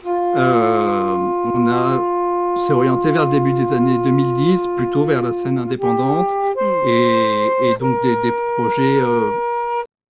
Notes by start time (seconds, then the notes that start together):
0.00 F4
5.76 G4
6.55 C5
7.79 A#4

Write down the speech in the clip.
on a s'est orienté vers le début des années 2010, plutôt vers la scène indépendante Hmm. et, et donc des, des projets euh,